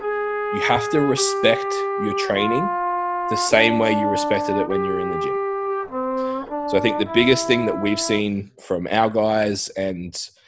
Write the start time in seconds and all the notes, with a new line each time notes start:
0.00 G#4
1.16 G4
2.34 F4
3.53 D4
4.69 G4
5.87 C4
6.47 D4
7.04 E4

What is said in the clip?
you have to respect your training the same way you respected it when you're in the gym. So I think the biggest thing that we've seen from our guys and